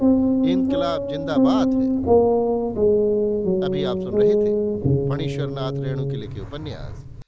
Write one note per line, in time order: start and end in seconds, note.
0.00 0.68 C4
0.68 1.34 C#4
1.34 2.03 C4
2.06 2.75 A#3
2.75 3.44 G#3
3.44 4.11 F#3
4.11 4.80 G#3
4.84 6.22 C#3